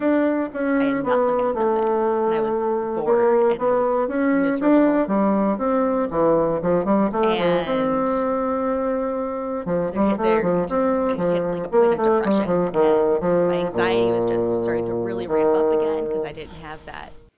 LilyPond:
\new Staff \with { instrumentName = "bassoon" } { \time 4/4 \tempo 4 = 118 d'4 cis'4 b4 a4~ | a2 ais4 b4 | cis'4 d'4 g4 c'4 | e4 f8 g8 a8 f8 c'4~ |
c'2. f8 g8 | a8 f8 c'4 f4 ais8 a8 | g8 f8 dis4 f4 ais,4~ | ais,2 dis2 | }